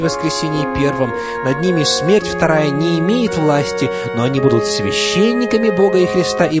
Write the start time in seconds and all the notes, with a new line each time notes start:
0.00 C#4 F4 G#4 C#5
0.55 C4
1.08 A#3 A#4
1.64 F#4 C5
2.17 F3 G#4 C#5
3.25 F#3 A#4 F#5
4.34 G#3 G#4 D#5
5.45 C5
5.99 F#4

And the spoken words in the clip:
в воскресении первом. Над ними смерть вторая не имеет власти, но они будут священниками Бога и Христа и